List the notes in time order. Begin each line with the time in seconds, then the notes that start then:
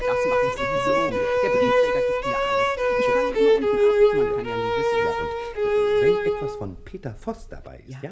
0.00 B4
0.57 C#5
1.11 B4
2.22 C#5
2.77 B4
3.34 A4
3.61 G#4
4.43 A#4
5.53 G#4